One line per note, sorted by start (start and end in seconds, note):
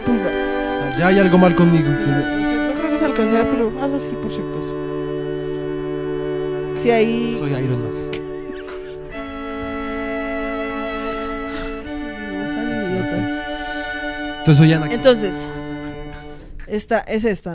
0.00 0.93 B3
0.00 0.94 D4
0.00 0.91 G4
0.00 1.82 G5
0.91 1.82 C#4
0.91 2.28 E4
0.91 16.37 A4
1.82 2.73 D4
1.82 2.75 F#5
2.28 3.18 D4
2.73 3.64 A3
2.73 3.66 E5
3.18 3.63 C#4
3.64 9.09 D3
3.64 9.11 F#4
3.64 9.11 D5
9.11 11.82 A3
9.11 11.85 C#4
9.11 11.84 E5
11.82 14.55 D4
11.82 16.40 D4
11.82 16.40 F#5
14.57 16.39 D3